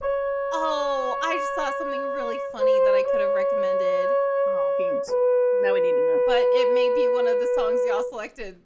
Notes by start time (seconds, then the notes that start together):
0.01 C#5
2.58 C5
3.04 C#5
5.08 B4